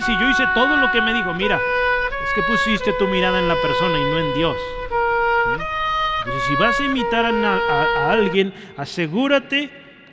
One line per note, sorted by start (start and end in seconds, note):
0.00 1.40 F#4
1.41 2.10 B4
2.10 2.79 C#5
2.79 4.88 B4
4.90 5.58 A#4
5.58 6.25 D#5
6.25 6.95 C#5
6.97 8.36 A#4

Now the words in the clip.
Si yo hice todo lo que me dijo, mira, es que pusiste tu mirada en la persona y no en Dios. ¿sí? Entonces, si vas a imitar a, alguien, asegúrate